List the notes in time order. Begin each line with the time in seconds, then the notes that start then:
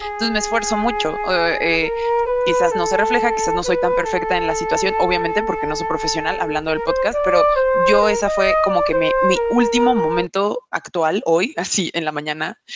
0.00 G#4
1.81 A#4
2.26 B4
2.71 A4
3.64 B4
4.03 A4
6.66 A#4
6.86 C5
7.13 D5
7.55 C5
8.00 A#4
8.23 D#5
8.68 D5
8.92 C5
9.35 A#4